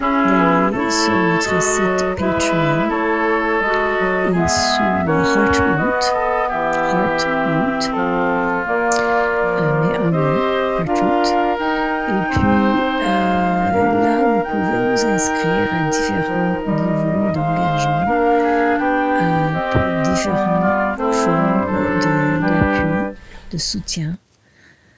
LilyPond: <<
  \new Staff \with { instrumentName = "flute" } { \time 4/4 \tempo 4 = 83 gis'4 cis''4 dis''4 e''4 | cis''4 dis''4 e''4 cis''4 | dis''4 e''2 a'4 | d''2 dis''4 f''4 |
g''2 f''2 | g''2. dis''4 | f''2 g''4 dis''4 | d''4 c''2 b'4 | }
  \new Staff \with { instrumentName = "oboe" } { \time 4/4 e'4 a'2 b'4 | a'2 gis'4 fis'4~ | fis'8 a'8 g'2 f'4~ | f'2 c''4 ais'4~ |
ais'4 c''2 ais'4~ | ais'1 | c''4 ais'8 gis'8 g'2~ | g'8 f'8 e'4 a'4 g'4 | }
  \new Staff \with { instrumentName = "clarinet" } { \time 4/4 cis'4 e'4 fis'4 e'4~ | e'4 fis'4 b4 cis'4 | b2 c'2 | ais4 f4 g'4 f'4 |
dis'2. d'4 | dis'1~ | dis'4 d'2 c'4 | b4 c'4 d'2 | }
  \new Staff \with { instrumentName = "bassoon" } { \time 4/4 cis'8 b8 a4 gis8 fis8 gis4 | a4 gis8 fis8 gis4 ais4 | b4 e2 f4 | ais2 c'4 d'4 |
dis'4 c'4 gis4 ais4 | dis2~ dis8 f8 g4 | gis4 ais4 b4 c'4 | g4 a8 g8 fis4 g4 | }
>>